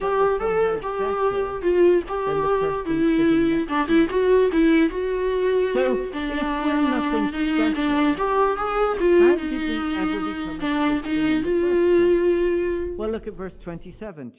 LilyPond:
\new Staff \with { instrumentName = "viola" } { \time 4/4 \tempo 4 = 147 g'4 a'4 g'2 | f'4 g'2 e'4~ | e'4 d'8 e'8 fis'4 e'4 | fis'2. d'4~ |
d'2 dis'4 d'4 | g'4 gis'4 f'4 dis'4~ | dis'2 d'4 dis'4 | f'1 | }